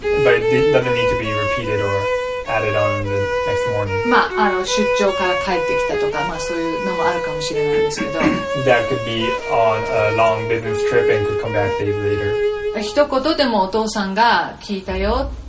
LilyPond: \new Staff \with { instrumentName = "violin" } { \time 4/4 \tempo 4 = 147 gis'4 a'4 b'4 cis''4 | b'2 cis''4. b'8~ | b'4. ais'4 fis'4 b'8~ | b'8 cis''4 b'4 gis'8 ais'8 b'8~ |
b'2~ b'8 a'4 cis''8~ | cis''2~ cis''8 b'8 ais'4~ | ais'2 gis'2 | ais'4 gis'2. | }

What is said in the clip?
but it doesn't need to be repeated or added on the next morning. まあ、あの出張から帰ってきたとか、まあ、そういうのもあるかもしれないですけど。That could be on a long business trip and could come back days later. 一言でもお父さんが聞いたよ。